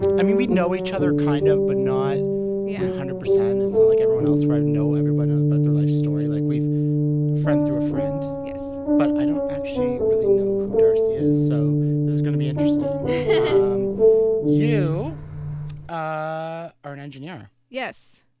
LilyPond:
\new Staff \with { instrumentName = "tuba" } { \time 4/4 \tempo 4 = 129 g4 fis4 d4 g4~ | g2 fis4 g4 | a4 d2.~ | d1 |
d'4 cis'2 d'4 | cis'4 b8 a8 g4 a4 | d2. d'8 cis'8 | b8 a8 g4 a4 d4 | }